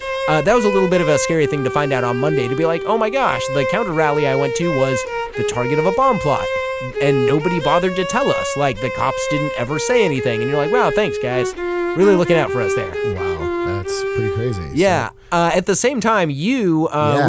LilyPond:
\new Staff \with { instrumentName = "violin" } { \time 4/4 \tempo 4 = 130 c''4 b'4 c''4 g'4~ | g'2. c''4~ | c''8 ais'4. c''4 ais'8 gis'8 | ais'4 c''2 gis'4 |
ais'8 c''8 cis''2 c''4~ | c''4 ais'4 gis'2~ | gis'8 fis'8 f'4 dis'8 f'8 g'4 | gis'8 g'8 f'4 g'2 | }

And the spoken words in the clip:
Uh, that was a little bit of a scary thing to find out on Monday to be like, oh my gosh, the counter rally I went to was the target of a bomb plot. And nobody bothered to tell us. Like, the cops didn't ever say anything. And you're like, wow, thanks, guys. Really looking out for us there. Wow, that's pretty crazy. So- Yeah. Uh, at the same time, you uh, Yeah.